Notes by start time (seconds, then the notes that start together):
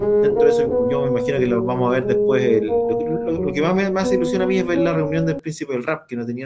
0.00 G#3
0.35 A#3
0.70 B3
1.35 F#3
2.02 G#3
2.68 A#3
3.36 F#3
4.02 B3
4.74 C#4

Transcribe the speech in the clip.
dentro de eso, yo me imagino que lo vamos a ver después. el- lo, que- lo- lo que más me ilusión a mí es ver la reunión del príncipe del rap, que no tenía